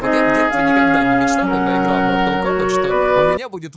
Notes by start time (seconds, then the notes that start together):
0.00 C4 D#4 G#4 D#5
0.49 C#4 F5
0.98 C#3
1.41 F#3 A#4
1.48 F#5
2.43 F#4 C#5
2.89 B3 B4 D5